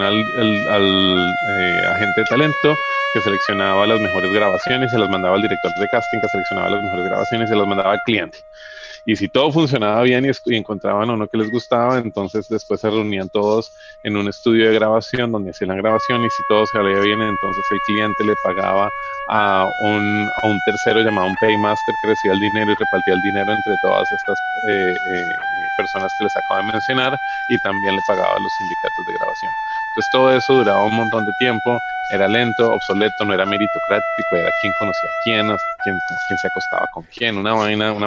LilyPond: \new Staff \with { instrumentName = "trumpet" } { \time 4/4 \tempo 4 = 52 dis''4 f''4 cis''4 dis''4 | f''2. dis''4~ | dis''1~ | dis''4.~ dis''16 cis''2~ cis''16~ |
cis''8. fis''4. gis''16 a''4~ a''16 g''16~ | g''4 fis''4 g''2 | a''2 g''4 fis''4~ | fis''4 e''2 fis''4 | }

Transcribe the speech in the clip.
al, eh, agente de talento que seleccionaba las mejores grabaciones, se las mandaba al director de casting que seleccionaba las mejores grabaciones se las mandaba al cliente. Y si todo funcionaba bien y, encontraban uno que les gustaba, entonces después se reunían todos en un estudio de grabación donde hacían la grabación y si todo salía bien, entonces el cliente le pagaba a un, a un tercero llamado un paymaster que recibía el dinero y repartía el dinero entre todas estas eh, personas que les acabo de mencionar y también le pagaba a los sindicatos de grabación. Entonces todo eso duraba un montón de tiempo, era lento, obsoleto, no era meritocrático, era quién conocía a quién, quién, quién se acostaba con quién, una vaina, una